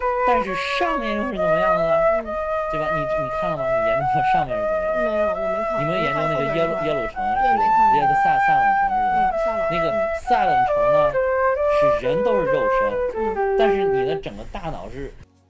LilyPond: \new Staff \with { instrumentName = "flute" } { \time 4/4 \tempo 4 = 135 b'4 cis''2 dis''4 | e''4 dis''2. | e''4 fis''4 dis''2 | e''1 |
fis''8 g''8 a''4 g''2 | fis''4 e''2 fis''4 | d''4 c''4 d''4 b'4 | c''4 b'8 a'8 g'2 | }